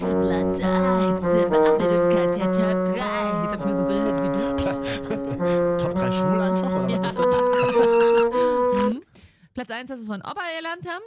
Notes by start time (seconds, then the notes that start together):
0.00 F#2
0.61 F#3
1.21 F3
1.49 D#3
1.78 F3
2.38 F#3
2.98 G#3
3.58 C#3
5.38 F3
5.93 F#3
7.15 B3
7.72 A#3
8.30 B3